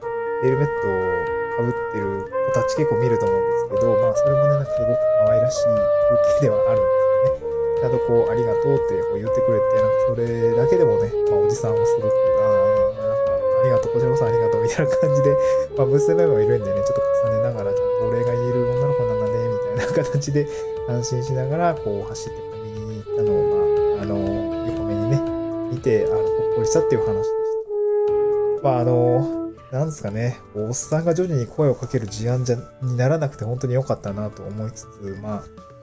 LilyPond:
\new Staff \with { instrumentName = "horn" } { \time 4/4 \tempo 4 = 65 ais'2~ ais'8 c''8 ais'4 | c''8 d''8 dis''4 d''4 c''4 | ais'2 c''4 ais'4 | gis'8 ais'8 c''4 cis''8 c''8 ais'4 |
c''4 gis'4 cis''4 b'4~ | b'2 a'2~ | a'4 gis'4 e'2 | a'2 gis'4 e'4 | }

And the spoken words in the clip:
ヘルメットをかぶってる子たち結構見ると思うんですけど、まあそれもね、なんかすごく可愛らしい風景ではあるんです。ちゃんとこう、ありがとうってこう言ってくれて、なんかそれだけでもね、まあおじさんもすごく、ああ、なんか、ありがとう、こちらこそありがとうみたいな感じで、まあ娘もいるんでね、ちょっと重ねながらちゃんとお礼が言える女の子なんだね、みたいな形で安心しながら、こう走ってコンビニに行ったのを、まあ、あの、横目にね、見て、あの、ほっこりしたっていう話でした。まあ、あの、なんですかね、おっさんが徐々に声をかける事案じゃ、にならなくて本当に良かったなと思いつつ、まあ、